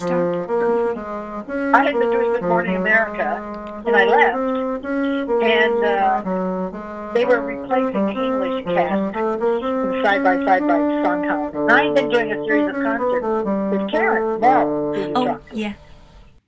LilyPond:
\new Staff \with { instrumentName = "bassoon" } { \time 4/4 \tempo 4 = 125 f4 ais4 gis4 cis'4 | ais4 f8 fis8 gis2 | ais4 c'4 cis'4 ais4~ | ais8 gis8 fis4 gis4 cis4 |
c'8 g8 c'4 f8 g8 a8 ais8 | c'4 cis'4 d'2 | d2 d'8 cis'8 b8 a8 | g4 a4 d2 | }